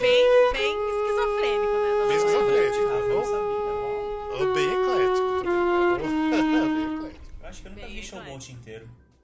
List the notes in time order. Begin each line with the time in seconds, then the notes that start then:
0.00 B4
0.57 G#4
4.37 F#4
5.44 F4
6.00 D#4